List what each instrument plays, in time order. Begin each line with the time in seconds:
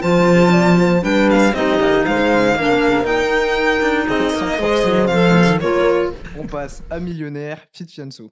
0.00 cello F3, clarinet F4, horn C5, violin A5
0.51 horn D5
0.78 horn C5
1.00 cello G3, clarinet D4, horn B4, violin G5
1.30 violin F5
1.53 cello C4, clarinet D#4, horn G4, violin D#5
1.80 cello A#3
2.05 cello G#3, horn C5, violin F5
2.55 cello A#3, clarinet D4, horn A#4
3.04 cello D#4, clarinet D#4, violin G5
3.81 cello D4
4.07 cello C4, horn G#4, violin D#5
4.32 cello A#3, horn A#4
4.58 cello G#3, clarinet G#4, horn C5
4.84 cello F#3
5.07 cello F3, clarinet A4, violin F5
5.60 cello A#3, clarinet F4, horn A#4, violin C#5